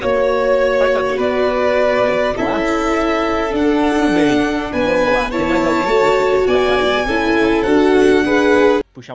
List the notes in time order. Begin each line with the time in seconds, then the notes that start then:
0.00 A#3 F#4 C#5
1.16 B3 B4 D5
2.36 C#4 E4 A4 E5
3.50 D4 F#5
4.72 B3 B4 G#5
5.31 E4 C#5 A5
5.86 A3 F#4
6.47 B3 D5 G#5
7.05 C#4 E4 A4
7.62 D4 F#4 F#5
8.25 G#4 B4